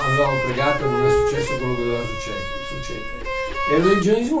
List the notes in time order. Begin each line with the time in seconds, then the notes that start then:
0.00 D#5
0.26 C5
0.57 C#5
0.79 G#4
1.34 A#4
1.46 C5
1.59 C#5
3.25 C5
3.54 C#5
3.82 D#5